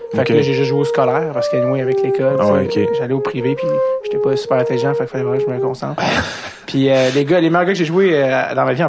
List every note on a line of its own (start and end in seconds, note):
0.00 1.33 A#4
1.33 1.77 D5
1.77 2.21 G4
2.21 2.64 C5
2.64 3.08 A#4
3.10 3.33 G#4
3.36 3.56 A#4
3.56 4.00 C5
4.00 4.43 G#4
4.43 5.09 A#4
5.12 5.53 G#4
5.53 5.76 G4